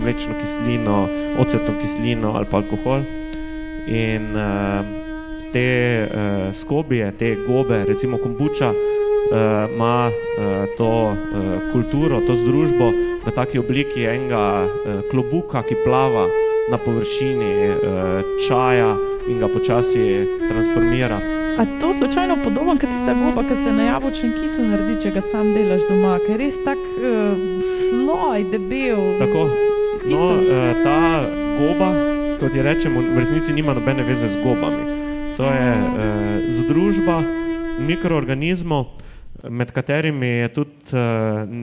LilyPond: \new Staff \with { instrumentName = "viola" } { \time 4/4 \tempo 4 = 50 d'2 dis'2~ | dis'2 g'4 gis'4 | ais'4 dis'4 f'4 gis'4~ | gis'4 a'4 gis'4 g'4 |
fis'4 e'8 dis'8 cis'4 b8 cis'8 | dis'4 gis'4 fis'2 | gis'4 fis'8 e'8 d'4 e'4 | d'4. b8 e'2 | }